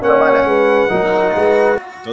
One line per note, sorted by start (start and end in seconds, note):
0.00 0.44 A#3
0.00 0.88 C#4
0.00 0.47 C#5
0.00 1.78 F#5
0.44 0.88 G#3
0.44 0.90 B4
0.88 1.35 F#3
0.88 1.77 D#4
0.88 1.34 A#4
1.35 1.78 G#3
1.35 1.78 B4